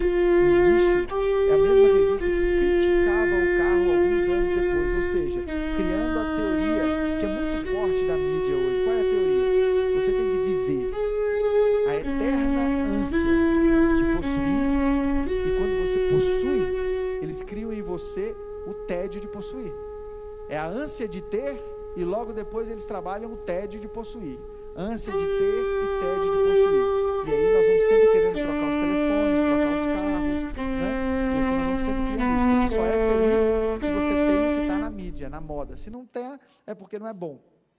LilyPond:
\new Staff \with { instrumentName = "viola" } { \time 4/4 \tempo 4 = 55 f'4 g'4 f'2~ | f'4 dis'2 fis'4~ | fis'2 gis'4 cis'4 | e'4 cis'4 fis'2 |
gis'1~ | gis'2. g'4~ | g'4 a'4 d'2 | c'4. b8 a4 d'4 | }